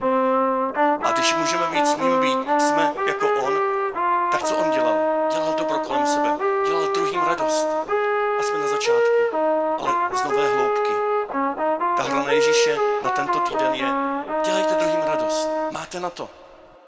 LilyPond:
\new Staff \with { instrumentName = "trombone" } { \time 4/4 \tempo 4 = 122 c'4. d'8 e'4. d'8 | c'4 d'4 g'8 gis'8 g'4 | f'4 dis'2. | d'4 g'4. f'8 dis'4 |
gis'2 ais'4 dis'4 | f'8 fis'8 gis'2 cis'8 dis'8 | f'8 cis'8 ais'4 gis'8 fis'8 f'8 dis'8 | cis'4 dis'2. | }